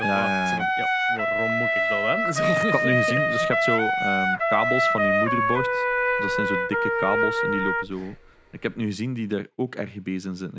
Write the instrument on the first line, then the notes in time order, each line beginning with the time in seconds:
trumpet
0.00 G#5
0.59 F#5
1.18 E5
2.35 D#5
3.50 E5
3.78 F#5
4.39 E5
4.97 D#5
5.26 C#5
5.55 B4
6.71 A#4